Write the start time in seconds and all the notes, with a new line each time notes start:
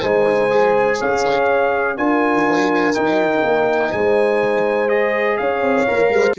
0.00 G#3 D#4 C5 G#5
0.50 G#4
0.97 C#4 C#5 F5
1.96 D4 F4 A#4 G#5
2.94 D#4 G5
3.42 A#3
3.91 G#3 C5 G#5
4.88 G#4 D#5
5.37 C#4 C#5 F5
5.61 C4
5.86 A#3 A#4
6.10 G#3 C5